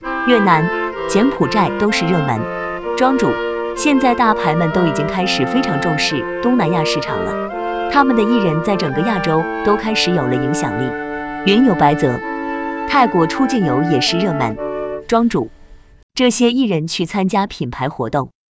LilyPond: <<
  \new Staff \with { instrumentName = "flute" } { \time 4/4 \tempo 4 = 128 c''1 | f''4 dis''4 d''2 | c''4 d''4 e''4 f''4~ | f''4 c''4 d''4 dis''4 |
f''4 d''2 g''4~ | g''4 fis''2.~ | fis''2 a''2~ | a''8 g''8 fis''4 e''4 d''4 | }
  \new Staff \with { instrumentName = "oboe" } { \time 4/4 g'4 a'4 ais'4 a'8 ais'8 | c''4 a'4 ais'2 | c''4 ais'2 a'4~ | a'2 ais'2 |
c''4 ais'4. c''8 d''4 | cis''4 a'2.~ | a'1~ | a'1 | }
  \new Staff \with { instrumentName = "clarinet" } { \time 4/4 e'4. f'8 g'4 f'4 | c'4 f'2.~ | f'2 g'4 c'4~ | c'4 f'2 g'4 |
f'2. ais'4 | e'4 d'2.~ | d'2 e'4. d'8 | e'4 d'4 cis'4 fis'4 | }
  \new Staff \with { instrumentName = "bassoon" } { \time 4/4 c'8 b8 a4 e4 f8 g8 | a4 f4 ais2 | a4 ais4 g4 f4~ | f2 ais4 a8 g8 |
a4 ais4. a8 g4 | a4 d2.~ | d4 d'4 cis'2~ | cis'4 d'4 a4 d4 | }
>>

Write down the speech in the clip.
越南、柬埔寨都是热门。庄主，现在大牌们都已经开始非常重视东南亚市场了，他们的艺人在整个亚洲都开始有了影响力。云有白泽。泰国出境游也是热门，庄主，这些艺人去参加品牌活动，